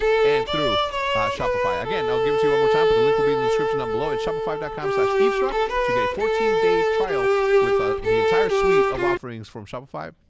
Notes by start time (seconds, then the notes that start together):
0.00 A4
0.46 D5
0.91 C#5
1.39 B4
1.83 A4
4.81 G4
5.51 A4
5.69 B4
6.20 A4
7.07 G4
8.04 A4
8.49 G4
8.97 F4